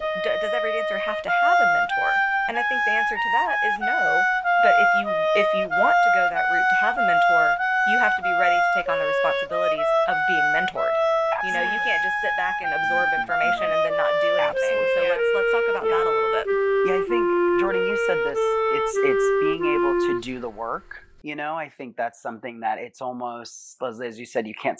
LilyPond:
\new Staff \with { instrumentName = "clarinet" } { \time 4/4 \tempo 4 = 95 dis''2 f''4 g''4 | gis''4 ais''8 gis''8 fis''4 f''4 | dis''4 f''4 fis''4 f''4 | fis''4 f''4 cis''4 dis''8 e''8 |
fis''4 e''4 gis''2 | g''4 f''8 dis''8 d''4 c''4 | ais'4 a'4 g'4 f'4 | ais'4 a'4 g'4 f'4 | }